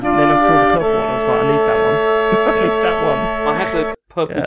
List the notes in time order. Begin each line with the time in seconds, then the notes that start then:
0.00 D4 F4 D5 F5
0.40 G4
0.78 A3 A4 C#5 E5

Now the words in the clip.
And then I saw the purple one. I was like, I need that Yeah. one. I Yeah. need that one. I had the purple Yeah.